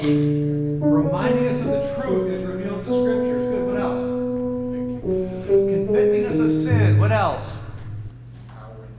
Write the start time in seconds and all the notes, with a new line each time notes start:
0.00 D3
0.81 D4
1.02 C#4
1.22 B3
1.65 C#4
2.06 F#3
2.87 B3
5.05 F#3
5.47 G3
5.86 G#3
6.29 D#3
6.69 G#2